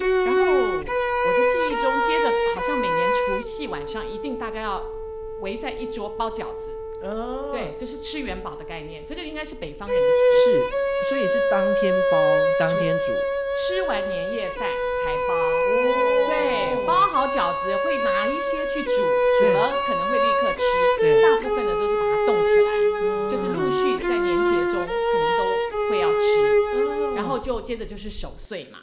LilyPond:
\new Staff \with { instrumentName = "violin" } { \time 4/4 \tempo 4 = 70 fis'4 b'4 ais'4 b'4 | a'1~ | a'2.~ a'8 b'8~ | b'8 cis''2.~ cis''8~ |
cis''4 b'2. | cis''2 b'4 cis''4 | b'8 a'8 gis'2~ gis'8 fis'8 | f'4 ais'4 gis'2 | }